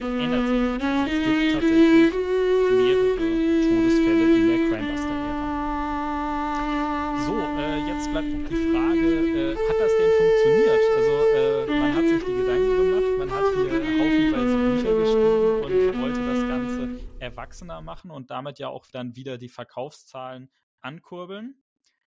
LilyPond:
\new Staff \with { instrumentName = "viola" } { \time 4/4 \tempo 4 = 113 b4. cis'8 dis'4 e'4 | fis'2 e'2~ | e'4 d'2.~ | d'1 |
e'2 a'2~ | a'2 d'8 e'8 fis'4~ | fis'4 g'8 fis'16 e'16 dis'4 b4 | a4. fis8 b2 | }